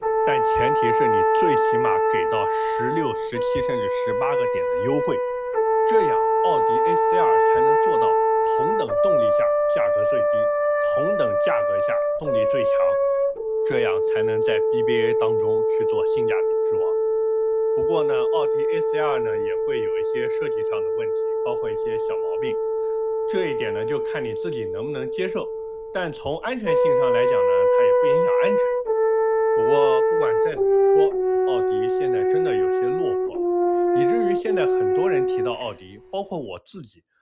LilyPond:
\new Staff \with { instrumentName = "horn" } { \time 4/4 \tempo 4 = 54 a'2. b'4~ | b'4 a'2. | d''2. cis''4 | a'1~ |
a'1~ | a'1 | b'2 a'4. g'8 | fis'2 f'4 fis'4 | }